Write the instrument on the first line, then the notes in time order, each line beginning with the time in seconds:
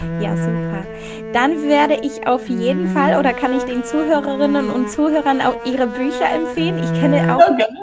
cello
0.00 E3
0.83 A3
2.47 F#3
3.28 B3
3.71 A#3
4.11 G#3
4.93 A#3
5.74 B3
6.57 E3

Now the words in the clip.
Ja, super. Dann werde ich auf jeden Fall oder kann ich den Zuhörerinnen und Zuhörern auch ihre Bücher empfehlen. Ich kenne auch ja,